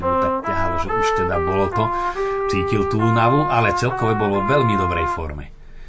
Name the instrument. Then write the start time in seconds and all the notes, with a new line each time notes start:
trombone
0.01 C4
0.43 E4
0.88 A4
1.32 G4
1.72 F4
2.15 G4
2.99 F4
3.90 F#4
4.33 F4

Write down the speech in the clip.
mu tak ťahalo, že už teda bolo to. Cítil tú únavu, ale celkové bolo v veľmi dobrej forme.